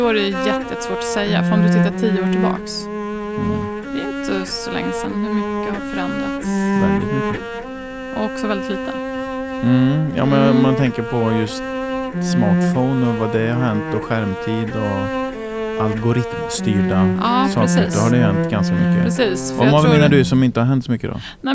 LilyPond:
\new Staff \with { instrumentName = "cello" } { \time 4/4 \tempo 4 = 94 cis'8 c'8 ais4 f4 fis4 | gis2 cis'4 ais4 | gis4 cis'4 g4 gis8 ais8 | c'1 |
a4 ais4 c'4 f4 | ais4 dis4 ais4 c'4 | a4 ais4 fis4 g8 f8 | e4 f4 c4 f,4 | }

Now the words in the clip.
år är jätte- jättesvårt att säga. För om du tittar tio år tillbaks, Mm. det är inte så länge sedan. Hur mycket har förändrats? Väldigt mycket. Och också väldigt lite. Mm. Ja, men Mm. man tänker på just smartphone och vad det har hänt och skärmtid och algoritmstyrda Ja, saker. precis. Då har det hänt ganska mycket. Precis. Och vad tror- menar du som inte har hänt så mycket då? Nej,